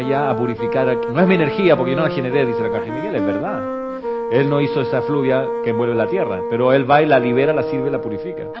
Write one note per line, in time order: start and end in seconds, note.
0.00 0.55 A3
0.57 1.14 A#3
1.14 1.71 A3
1.72 2.29 F3
2.29 2.86 A#3
2.87 3.15 D#4
3.15 3.43 D4
3.44 4.01 C4
4.01 6.87 A#3
6.87 8.57 D#3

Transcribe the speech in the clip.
allá a purificar? No es mi energía, porque yo no la generé, dice el arcángel Miguel, es verdad. Él no hizo esa fluvia que envuelve la tierra, pero él va y la libera, la sirve, la purifica. A